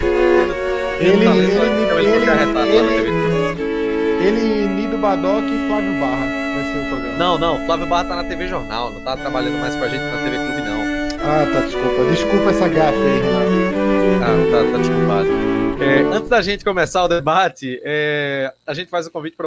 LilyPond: <<
  \new Staff \with { instrumentName = "violin" } { \time 4/4 \tempo 4 = 118 cis''2. d''4 | e''4 d''8 cis''8 b'8 cis''8 a'4~ | a'4 e''2.~ | e''1~ |
e''2 fis''2~ | fis''2 e''4 d''4~ | d''4 cis''4 d''8 cis''8 b'4 | a'4 g'2 fis'4 | }
  \new Staff \with { instrumentName = "violin" } { \time 4/4 gis'4 fis'4 ais'4 b'4~ | b'4 a'4 gis'4 e'4~ | e'4 a'2.~ | a'1~ |
a'1~ | a'2. b'4~ | b'4 a'2 g'4 | fis'2 e'4 d'4 | }
  \new Staff \with { instrumentName = "viola" } { \time 4/4 f'4 fis'2. | e'2~ e'8 d'8 cis'4~ | cis'1~ | cis'1~ |
cis'2 d'2~ | d'2 e'4 fis'4 | e'2 fis'8 e'8 d'4 | c'8 b4. cis'4 a4 | }
  \new Staff \with { instrumentName = "cello" } { \time 4/4 b4 ais4 fis4 b8 a8 | gis4 a4 e4 a4~ | a1~ | a1~ |
a2 d2~ | d4 d'4 cis'4 b8 a8 | gis4 a8 g8 fis4 g8 fis8 | e8 dis8 e4 a,4 d4 | }
>>